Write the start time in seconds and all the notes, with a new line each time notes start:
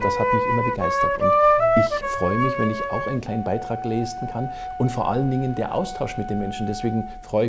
0.00 B4
0.79 C#5
1.19 D5
1.59 E5
1.90 D5
2.01 C#5
3.19 F#5